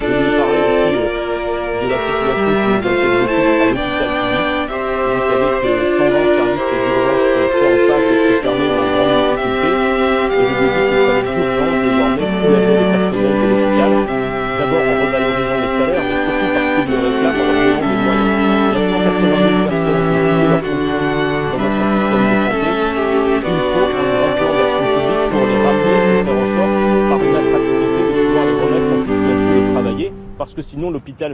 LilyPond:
<<
  \new Staff \with { instrumentName = "violin" } { \time 4/4 \tempo 4 = 64 d''2 e''4 f''8 a''8 | g''4 e''4 d''4 c''4~ | c''4 d''4 e''4 f''4 | e''4 d''4 b'4 e''4~ |
e''4 g''4 fis''4 e''4 | d''4 e''4 fis''4 e''4~ | e''4 d''2 c''4 | b'4 a'2 g'4 | }
  \new Staff \with { instrumentName = "violin" } { \time 4/4 a'4 ais'2 c''4 | d''4 c''4. ais'4. | a'4 g'2.~ | g'4 a'4 g'2~ |
g'2 fis'8 g'8 a'4~ | a'4 g'4 fis'4 b'4 | a'8 g'8 fis'4 g'4 a'4 | g'2 fis'4 d'4 | }
  \new Staff \with { instrumentName = "viola" } { \time 4/4 f'2 g'4 f'8 e'8 | d'4 g'4 f'4 g'4 | f'8 e'8 d'4 c'4 g4 | c'4 a4 d'4 c'4~ |
c'4 d'4 c'8 d'8 cis'4 | d'4 cis'4 d'2 | cis'4 d'2.~ | d'4 e'4 d'8 c'8 b4 | }
  \new Staff \with { instrumentName = "cello" } { \time 4/4 d'8 c'8 ais4 a8 g8 a4 | b4 c'4 d'4 e'4 | f'4 b4 c'4 b4 | c'4 fis4 g4 c4 |
c'4 b4 a4 g4 | fis4 e4 d4 g4 | a4 b8 c'8 b8 a8 g8 fis8 | g4 c4 d4 g,4 | }
>>